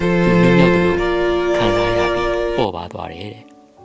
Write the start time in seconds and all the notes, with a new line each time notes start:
0.00 F3 F4 A4 C5
0.97 A#3 A#4 D5